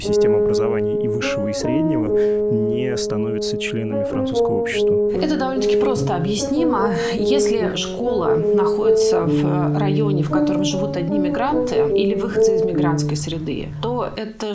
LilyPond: \new Staff \with { instrumentName = "tuba" } { \time 4/4 \tempo 4 = 146 gis2. cis'4 | dis'4 gis2.~ | gis4. cis'8 c'8 ais4 gis8~ | gis8 fis4 gis4 cis4 cis'8 |
b8 ais4 gis4 fis4 b8 | a8 gis4 a4 d4.~ | d4 d'4 cis'4 d'8 cis'8 | b8 a8 g4 a4 d4 | }